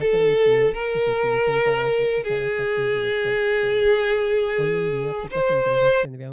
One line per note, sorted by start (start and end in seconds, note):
0.00 0.74 A4
0.74 2.23 A#4
2.23 5.27 G#4
5.31 6.05 C5